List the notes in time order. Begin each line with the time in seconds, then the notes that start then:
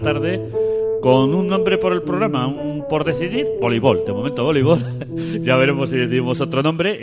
0.00 A2
0.52 A3
1.01 G#3
1.52 A3
2.02 D3
2.56 D4
2.78 C#4
3.05 B3
3.33 A3
3.55 G3
3.83 A3
4.05 B3
4.59 B2
5.08 E3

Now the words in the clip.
tarde, con un nombre por el programa, un por decidir, voleibol, de momento voleibol, ya veremos si decidimos otro nombre,